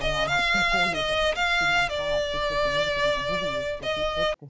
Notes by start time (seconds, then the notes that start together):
0.00 D#5
0.27 F5
0.93 D#5
1.35 F5
1.89 D5
3.82 D#5